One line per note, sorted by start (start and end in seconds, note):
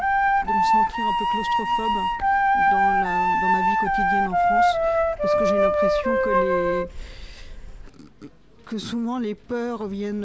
0.00 0.43 G5
0.46 0.89 A5
0.92 2.20 A#5
2.20 3.04 G5
3.04 3.85 A5
3.85 4.27 G5
4.31 4.72 F5
4.72 5.15 E5
5.18 6.03 D5
6.03 6.89 C5